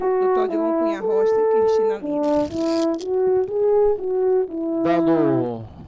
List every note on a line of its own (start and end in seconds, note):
0.00 0.49 F#4
0.49 0.98 E4
1.00 1.99 A4
2.02 2.49 D4
2.49 2.99 E4
3.00 3.47 F#4
3.47 3.97 G#4
3.98 4.47 F#4
4.48 5.46 E4